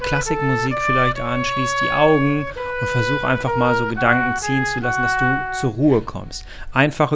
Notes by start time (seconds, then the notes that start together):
0.00 B4
0.26 A4
0.70 D5
1.15 C#5
2.55 B4
3.45 A#4
3.95 F#4
4.41 G#4
4.81 F#4